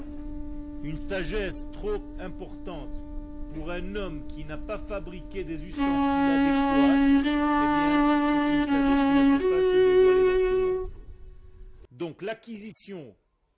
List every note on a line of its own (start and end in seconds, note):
0.00 5.78 D4
5.78 7.22 C#4
7.24 8.67 D4
8.67 9.39 C#4
9.40 10.84 F#4